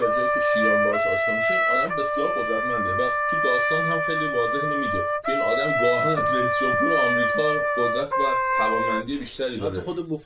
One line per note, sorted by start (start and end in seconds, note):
0.00 0.92 D5
0.92 1.87 E5
1.89 5.23 D5
5.24 6.16 E5
6.16 8.06 D5
8.11 9.06 C5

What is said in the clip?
و جایی که شیران باش آشنا میشه این آدم بسیار قدرتمنده و تو داستان هم خیلی واضح اینو میگه که این آدم گاهن از رئیس جمهور آمریکا قدرت و توانمندی بیشتری داره. خود